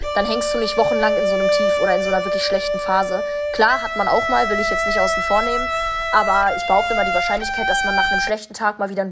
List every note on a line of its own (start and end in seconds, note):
0.03 3.68 D5
3.68 6.44 E5
6.47 7.39 F5
7.40 8.30 G5